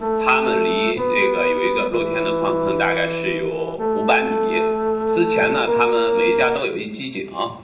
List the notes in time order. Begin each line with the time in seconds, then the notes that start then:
0.00 A3
0.96 B3
1.90 E3
3.77 A3
5.65 A#3